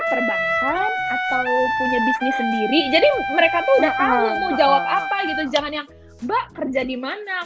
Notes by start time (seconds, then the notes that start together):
0.00 E5
0.74 F#5
1.45 A5
2.20 G5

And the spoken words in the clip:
Perbankan atau punya bisnis sendiri? Jadi mereka tuh udah tahu mau jawab apa gitu. Jangan yang Mbak kerja di mana?